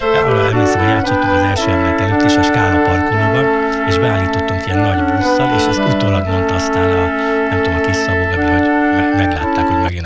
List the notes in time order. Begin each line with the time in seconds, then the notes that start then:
0.00 A3 A4 C5 E5
0.25 G4 B4
0.51 D4 F#4 A4 F#5
0.76 C#4 E4
1.01 B3 D4 B4 G5
1.54 C#4 E4 A4 E5
2.08 D4 F#5
2.60 D3
3.11 A3 C#4 E5
4.67 D4 F#5
4.73 D4
4.96 C#4
5.19 B3 B4
5.49 A3
5.74 G3 E5
6.24 A3 C#4 A4
8.33 D4 F#5
9.10 G5
9.38 C#4 E4 A5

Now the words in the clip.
arra emlékszem, hogy játszottunk az első emelet előtt is a Skála parkolóba, és beállítottunk ilyen nagy busszal, és ezt utólag mondta aztán a, nem tudom, a kis Szabó Gabi, hogy me- meglátták, hogy megjön